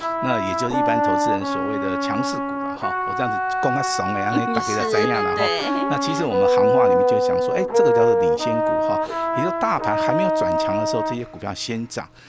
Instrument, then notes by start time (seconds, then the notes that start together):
trombone
0.00 E4
0.72 D4
1.40 C#4
2.82 F#4
4.92 G#4
5.59 C#4
6.29 B3
7.70 A#3
8.38 D#4
9.09 E4
9.79 D#4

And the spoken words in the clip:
那也就是一般投资人所谓的强势股了哈。我这样子讲它怂哎，让你打给他怎样了哈？那其实我们行话里面就讲说，哎，这个叫做领先股哈。也就大盘还没有转强的时候，这些股票先涨；